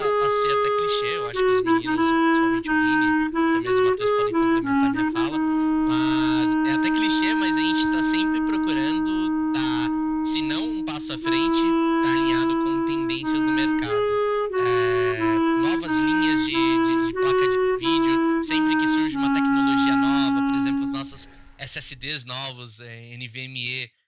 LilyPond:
\new Staff \with { instrumentName = "clarinet" } { \time 4/4 \tempo 4 = 91 gis'2 fis'8 e'16 dis'16 e'4 | dis'4 e'8 fis'8 gis'8 e'8 cis'8 dis'16 e'16 | dis'1~ | dis'1~ |
dis'4 e'2. | dis'4 gis'4 fis'4 e'4 | dis'4 e'4 fis'4 e'4 | dis'4 cis'2. | }